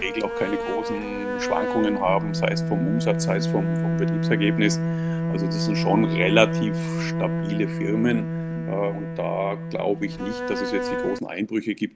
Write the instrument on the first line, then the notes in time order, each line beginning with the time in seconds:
cello
0.00 A#3
1.02 B3
2.05 E3
10.18 B3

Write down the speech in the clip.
Regel auch keine großen Schwankungen haben, sei es vom Umsatz, sei es vom, vom Betriebsergebnis. Also das sind schon relativ stabile Firmen. Äh, und da glaube ich nicht, dass es jetzt die großen Einbrüche gibt.